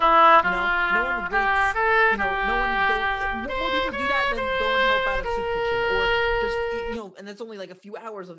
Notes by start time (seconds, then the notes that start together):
0.00 E4
0.42 F4
1.31 G4
1.74 A4
2.17 G4
3.48 C5
3.92 C#5
4.36 C5
5.24 A#4